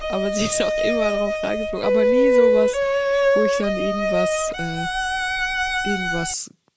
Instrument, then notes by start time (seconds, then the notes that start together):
violin
0.00 D#5
1.82 B4
2.73 C#5
3.63 D#5
4.53 F#5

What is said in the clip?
Aber sie ist auch immer drauf reingeflogen. Aber nie sowas, wo ich dann irgendwas, äh, irgendwas